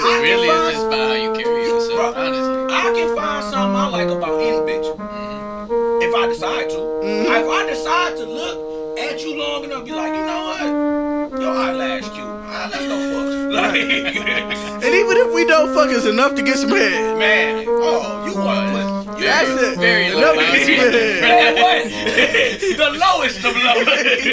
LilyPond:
\new Staff \with { instrumentName = "bassoon" } { \time 4/4 \tempo 4 = 85 ais4 a4 ais4 c'4 | ais8 gis8 g8 f8 dis4 gis4 | ais4 dis2.~ | dis2 dis'4 d'4 |
c'4 gis4 cis'2 | gis4 ais4 c'4 cis'4 | a4 ais8 gis8 g4 gis8 c'8 | f8 dis8 cis4 dis4 gis,4 | }